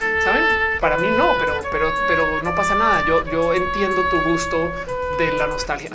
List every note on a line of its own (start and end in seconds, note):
0.00 0.81 A4
0.81 1.62 B4
1.63 2.43 C#5
2.43 3.24 D5
3.25 4.86 C#5
4.86 5.67 B4